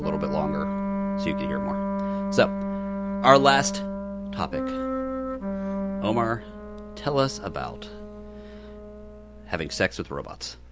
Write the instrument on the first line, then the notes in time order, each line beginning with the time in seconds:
bassoon
0.00 G3
4.49 C4
5.39 G3
6.28 G#3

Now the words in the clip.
little bit longer so you could hear more. So, our last topic. Omar, tell us about having sex with robots.